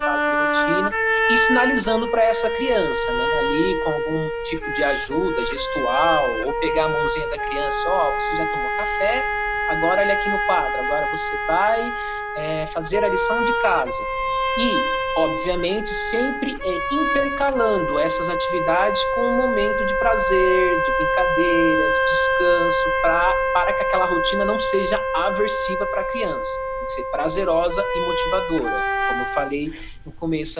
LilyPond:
\new Staff \with { instrumentName = "oboe" } { \time 4/4 \tempo 4 = 65 d'4 a'4 ais'2~ | ais'4 gis'8 ais'8 c''4 ais'4 | gis'1~ | gis'2 ais'4 c''4~ |
c''4 gis'4 cis''4 c''4~ | c''1~ | c''1~ | c''2 b'4 g'4 | }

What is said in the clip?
quadro de rotina e sinalizando para essa criança, né, ali com algum tipo de ajuda gestual ou pegar a mãozinha da criança, ó, oh, você já tomou café? Agora olha aqui no quadro, agora você vai é, fazer a lição de casa. E obviamente, sempre é intercalando essas atividades com um momento de prazer, de brincadeira, de descanso, pra, para que aquela rotina não seja aversiva para a criança. Tem que ser prazerosa e motivadora, como eu falei no começo